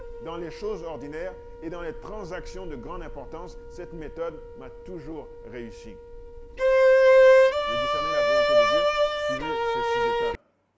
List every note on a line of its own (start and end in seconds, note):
0.00 6.56 A#4
6.58 7.51 C5
7.51 9.39 D5
9.40 10.34 A#4